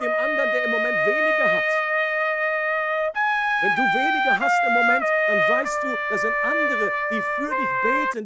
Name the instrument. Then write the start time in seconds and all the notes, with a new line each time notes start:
trumpet
0.00 D#5
3.14 G#5
3.76 G5
4.40 F5
5.00 D#5
5.64 D5
7.50 C5